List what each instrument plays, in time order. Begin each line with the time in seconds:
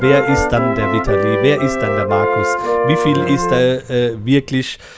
0.00 tuba A3, trombone C4, horn A4, trumpet F5
0.28 tuba B3, trombone D4
0.52 tuba C4, trombone E4, horn G4, trumpet E5
0.79 trombone F4, horn A4
1.05 tuba G3, trombone G4, horn B4, trumpet D5
1.57 tuba C4, horn C5, trumpet E5
1.83 tuba A#3
2.07 tuba A3, trombone F4, trumpet F5
2.62 tuba A#3, horn A#4, trumpet D5
3.11 tuba F3, trumpet C5
3.39 horn A4